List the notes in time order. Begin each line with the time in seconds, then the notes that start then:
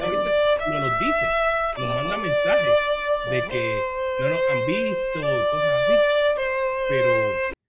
0.00 D5
0.59 E5
1.76 D5
3.49 C5
5.22 D5
6.37 C5